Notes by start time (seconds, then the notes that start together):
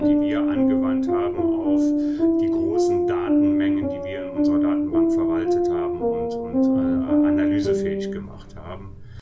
0.00 D4
0.54 C4
1.07 F4
1.37 E4
1.62 D4
2.18 E4
2.72 F4
3.26 D4
3.81 C#4
4.35 D4
4.92 E4
5.44 F4
6.00 A#3
6.52 C4
7.07 D4
7.63 G3